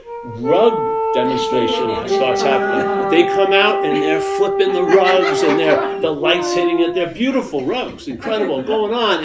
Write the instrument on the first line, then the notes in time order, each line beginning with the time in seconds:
saxophone
0.00 A#4
0.41 A4
2.04 G4
6.16 F4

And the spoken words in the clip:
rug demonstration starts happening. They come out and they're flipping the rugs and they're the lights hitting it. They're beautiful rugs, incredible going on.